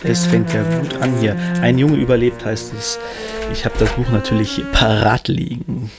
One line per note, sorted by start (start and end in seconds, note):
0.03 0.44 F3
0.44 0.86 E3
0.86 1.29 C3
1.31 1.75 F3
1.75 2.71 A#2
2.71 3.15 A#3
3.15 3.59 A3
3.59 4.02 A#3
4.04 4.46 C4
4.46 4.89 C#4